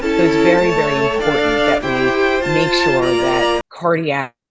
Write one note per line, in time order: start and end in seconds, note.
0.00 0.58 C#4
0.00 0.60 E4
0.00 0.62 A4
0.00 1.20 A5
0.58 1.18 A3
0.58 1.80 A4
0.58 1.20 C#5
1.20 1.81 D4
1.20 1.80 D5
1.20 1.80 F5
1.81 2.41 E4
1.81 2.41 G4
1.81 3.02 C5
1.81 2.42 G5
2.41 3.01 F4
2.41 3.61 F4
2.41 3.01 A5
3.01 3.61 A#3
3.01 3.61 D5
3.01 3.61 A#5